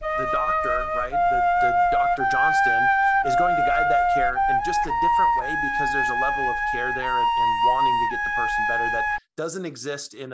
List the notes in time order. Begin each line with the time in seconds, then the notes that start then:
0.01 D#5
1.11 F5
2.17 G5
3.23 F5
4.34 G5
4.58 G#5
4.88 A#5
5.41 G#5
7.01 A#5
8.10 G#5